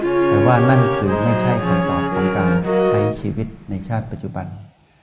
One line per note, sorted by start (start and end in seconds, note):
0.00 0.53 C#3
0.00 1.07 C#4
0.00 0.52 F4
0.00 1.05 C#5
0.53 1.03 A#3
0.53 1.06 G4
1.03 1.29 G#3
1.03 2.62 G#4
1.03 1.57 C5
1.09 1.61 D#4
1.32 1.58 F#3
1.57 1.85 F3
1.57 2.62 C#4
1.57 2.09 C#5
1.85 2.11 C#3
2.11 2.36 F#3
2.11 2.63 A#4
2.36 2.62 F3
2.62 2.89 F#3
2.62 3.14 A#3
2.62 3.16 F#4
2.62 3.15 D#5
2.90 3.16 D#3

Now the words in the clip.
แปลว่านั่นคือไม่ใช่คำตอบของการใช้ชีวิตในชาติปัจจุบัน